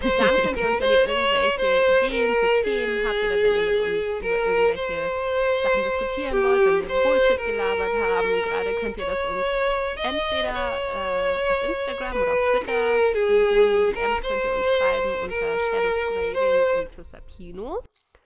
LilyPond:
\new Staff \with { instrumentName = "violin" } { \time 4/4 \tempo 4 = 114 c''4 ais'8 c''8 cis''4 c''4 | ais'4 gis'2. | ais'4 c''2. | g'4 c''4 ais'2~ |
ais'4 cis''2 dis''4 | cis''2. b'4 | ais'4 gis'4. ais'8 c''4~ | c''4 ais'2 c''4 | }